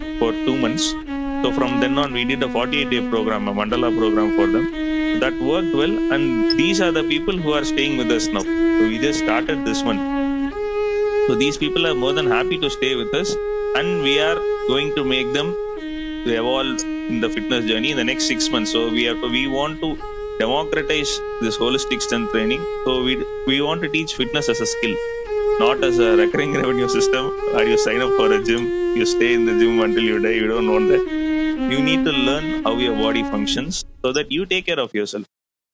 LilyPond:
\new Staff \with { instrumentName = "viola" } { \time 4/4 \tempo 4 = 57 dis'4 cis'4 b4. e'8~ | e'8 dis'8 e'2 dis'4 | e'8 dis'8 cis'4 gis'4 fis'4 | gis'2. dis'4~ |
dis'2. gis'4~ | gis'2. ais'4 | gis'8 f'8 g'4 gis'8 g'8 f'4~ | f'4 fis'8 dis'8 c'8 cis'16 dis'16 cis'4 | }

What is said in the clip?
for two months. So from then on, we did a 48 day program, a Mandala program for them. That worked well. And these are the people who are staying with us now. So we just started this one. So these people are more than happy to stay with us. And we are going to make them evolve in the fitness journey in the next six months. So we have to, we want to democratize this holistic strength training. So we we want to teach fitness as a skill, not as a recurring revenue system where you sign up for a gym, you stay in the gym until you die. You don't want that. You need to learn how your body functions so that you take care of yourself.